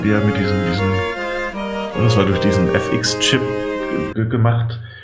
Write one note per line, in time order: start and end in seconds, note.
0.00 0.38 C#4
0.00 0.41 C#4
0.00 0.77 G#4
0.00 1.54 F5
0.41 0.76 C4
0.41 0.78 D#4
0.76 1.14 A#3
0.76 1.53 F4
0.76 1.14 C#5
1.15 1.51 G#3
1.15 1.52 C5
1.51 1.89 G3
1.51 2.27 A#3
1.51 1.90 A#4
1.51 1.91 D#5
1.91 2.29 F3
1.91 2.27 G#4
1.91 2.28 C#5
2.27 3.02 D#3
2.27 4.13 D#4
2.27 3.02 G4
2.27 2.65 C5
2.65 3.03 C#5
3.02 4.13 G#3
3.02 3.78 G#4
3.02 4.13 C5
3.78 4.13 G4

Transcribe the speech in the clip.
die ja mit diesen, diesen, das war durch diesen FX-Chip gemacht